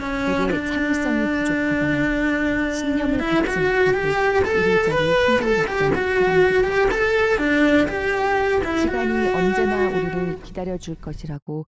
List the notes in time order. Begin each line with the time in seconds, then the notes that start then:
0.00 C#4
0.51 D4
3.19 E4
3.46 F#4
3.93 G4
4.44 A4
4.91 B4
5.41 A4
5.67 G4
5.94 F#4
6.63 G4
6.91 A4
7.37 D4
7.88 G4
8.64 E4
8.88 F#4